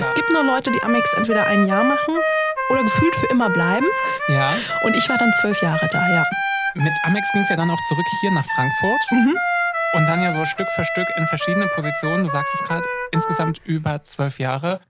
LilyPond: \new Staff \with { instrumentName = "trumpet" } { \time 4/4 \tempo 4 = 142 ais'4. c''8 d''4 dis''4 | d''4 dis''4 c''2 | ais'4 c''4 d''4 e''4 | f''4 d''8 dis''8 f''4 g''4 |
gis''4 g''4 ais''2 | a''4. g''8 f''4 e''4 | f''8 g''8 e''2 d''4 | e''8 d''8 cis''4 b'4 a'4 | }